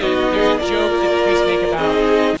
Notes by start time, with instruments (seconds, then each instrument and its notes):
0.00 cello B3, viola D#4, violin F#4 D#5
0.33 violin G#4
0.58 cello A#3, viola F4, violin A#4 D5
1.77 cello C4, viola D#4, violin G#4 D#5